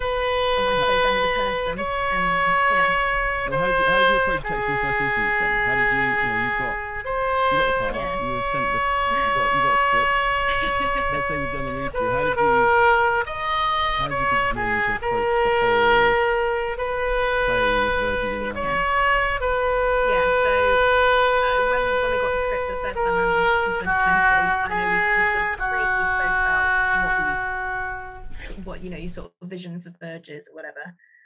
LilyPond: \new Staff \with { instrumentName = "oboe" } { \time 4/4 \tempo 4 = 68 b'2 cis''2 | c''4 gis'2. | c''4 cis''2.~ | cis''4. b'8 ais'4 dis''4 |
cis''8 gis'8 ais'2 b'4~ | b'4 cis''4 b'2~ | b'2 ais'4 fis'4 | gis'4 fis'2. | }